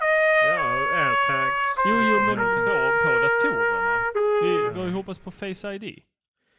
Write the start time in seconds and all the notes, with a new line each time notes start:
0.00 D#5
0.56 C#5
1.77 C5
2.37 A#4
4.14 G#4